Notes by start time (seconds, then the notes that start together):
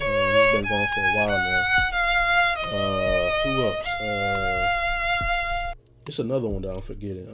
0.00 C#5
0.63 G#5
1.29 F#5
1.91 F5
2.55 D#5
3.84 F5